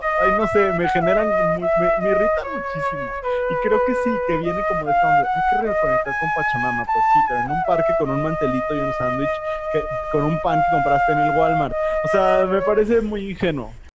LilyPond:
\new Staff \with { instrumentName = "flute" } { \time 4/4 \tempo 4 = 149 dis''4 e''4 fis''8 e''8 dis''4 | e''4 dis''4 cis''2 | b'2. dis''4 | f''4 fis''4 dis''4 gis''4~ |
gis''4 a''4 gis''8 fis''8 e''4 | dis''1~ | dis''2 f''2~ | f''4 dis''2 cis''4 | }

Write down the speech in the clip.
ay, no sé, me generan, me, me, irritan muchísimo. Y creo que sí, que viene como de esta onda, hay que reconectar con Pachamama, pues sí, pero en un parque con un mantelito y un sándwich, con un pan que compraste en el Walmart. O sea, me parece muy ingenuo.